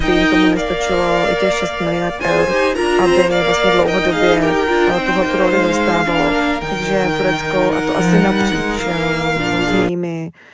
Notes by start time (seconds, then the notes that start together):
0.00 D#4 A#4 D#5 G5
0.54 A#3 D5 F5
2.20 F4 G#4 C5 G#5
2.49 D#4 G4
2.74 D4 F4 A#4 A#5
3.03 C4 C5
3.25 A#3 A#4 D5 F5
3.85 D#4 D#5 G5
4.11 G#4 F5
4.41 G4 A#4 G5
4.67 D4 F4
4.93 C4 D#4 C5
5.24 A#3
5.50 G#3 F5
6.06 A#3 D4 A#4
6.60 D#3 D#4 G5
7.71 F#5
7.97 F3
8.24 G3
8.53 G#3
8.78 A#3 F5
9.35 A#2 D4
9.64 G#4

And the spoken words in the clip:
by jim tomu nestačilo i těch 6 miliard eur, aby vlastně dlouhodobě eh, tuhle roli zastávalo. Takže Turecko, a to asi napříč eh, různými